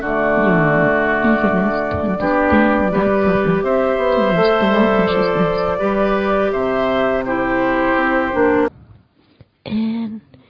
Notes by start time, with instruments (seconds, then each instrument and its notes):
0.00 bassoon D3, clarinet A3, oboe F#4, flute D5
2.18 bassoon B3, clarinet D4, oboe G4
2.90 bassoon G3, clarinet G4, oboe B4
3.62 bassoon C4, oboe C5, flute E5
3.97 bassoon B3
4.34 bassoon A3, clarinet A4
4.72 bassoon G3
5.06 bassoon F3, flute D5
5.78 bassoon G3, clarinet G4, oboe B4
6.51 bassoon C3, oboe C5, flute E5
7.24 clarinet E4, oboe G4, flute C5
7.95 bassoon C4
8.32 bassoon A#3, clarinet D4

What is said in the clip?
your eagerness to understand that problem to your store consciousness. And